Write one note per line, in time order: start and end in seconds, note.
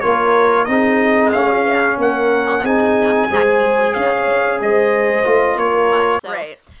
0.00 0.68 A#3
0.00 0.67 F4
0.00 0.67 A#4
0.00 0.64 C#5
0.64 1.33 C4
0.64 1.32 D#4
0.64 1.98 G#4
0.64 1.30 D#5
1.32 1.97 C#4
1.32 2.63 C#4
1.32 1.97 F5
1.97 2.62 A#3
1.97 2.62 A#4
1.97 2.65 F#5
2.62 3.28 C4
2.62 3.29 D#4
2.62 3.28 G#4
2.62 3.93 G#5
3.30 3.95 G#3
3.30 5.24 G#4
3.30 3.95 C5
3.93 4.60 C#4
3.93 4.60 C#5
3.93 4.59 F5
4.60 5.25 G#3
4.60 5.58 C5
4.60 5.58 D#5
5.24 5.56 A3
5.24 6.19 F4
5.56 6.19 A#3
5.56 6.19 A#4
5.56 6.19 C#5